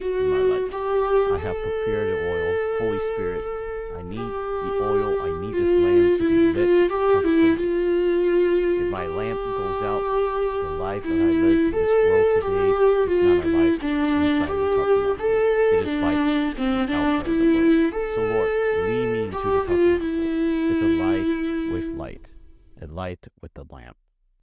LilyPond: \new Staff \with { instrumentName = "viola" } { \time 4/4 \tempo 4 = 87 fis'4 g'4 a'2~ | a'2 g'2 | f'4 e'8 f'8 g'8 e'8 f'4~ | f'4 g'2. |
e'4 a'4 g'4 f'8 e'8 | d'4 g'4 a'4 d'4 | c'8 d'8 e'4 a'2 | g'8 f'8 e'2. | }